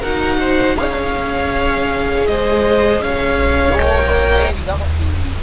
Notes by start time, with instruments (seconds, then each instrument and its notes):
0.00 cello D#4, viola F#4, violin A#4 F#5
0.39 violin C5
0.75 cello C#4, viola G#4, violin C#5 F5
2.26 cello G#3, violin C5 D#5
3.01 cello C#4, violin C#5 F5
3.78 cello A#3, viola A#4, violin G5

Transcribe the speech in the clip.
que juegan. Yo no sé, digamos, si,